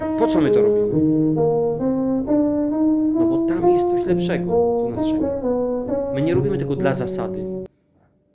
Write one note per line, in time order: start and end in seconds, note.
0.00 0.43 D#4
0.43 0.88 G#3
0.92 1.35 D#3
1.35 1.79 A#3
1.79 2.24 C4
2.27 2.71 D4
2.71 3.14 D#4
3.14 3.59 E4
3.62 4.07 F4
4.07 4.48 F3
4.48 4.93 A#3
4.96 5.19 D#4
5.20 5.41 C#4
5.41 5.86 B3
5.87 6.33 C#4
6.33 6.77 C#3
6.77 7.66 F#3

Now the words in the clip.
po co my to robimy? No bo tam jest coś lepszego, co nas czeka. My nie robimy tego dla zasady.